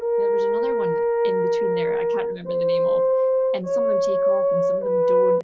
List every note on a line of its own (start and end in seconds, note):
0.00 2.40 A#4
2.44 3.63 C5
3.63 4.81 C#5
4.81 5.41 B4